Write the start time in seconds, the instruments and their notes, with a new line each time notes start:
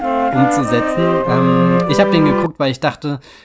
0.00 cello A3, clarinet C4, saxophone C5, flute F5
0.31 cello B3, clarinet D4, saxophone D5
0.62 cello C4, clarinet D#4, flute D#5
0.95 clarinet G4, saxophone C5
1.25 cello F3, clarinet G#4, flute D5
1.85 cello G3, clarinet G4, saxophone B4
2.19 clarinet F4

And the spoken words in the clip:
umzusetzen. Ähm, ich habe den geguckt, weil ich dachte,